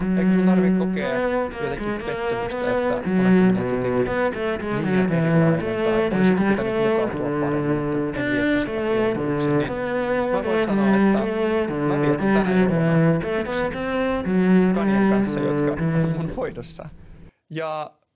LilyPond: \new Staff \with { instrumentName = "cello" } { \time 4/4 \tempo 4 = 118 fis2 b4 ais8 gis8 | ais4 b4 fis4 b,4 | b8 a8 gis8 fis8 e4 a4 | fis8 g8 a4 d2 |
d'4 a4 d4 b4~ | b8 a8 g4 a4 d4 | g8 fis8 e4 a8 b8 c'4 | fis4 g4 d4 e4 | }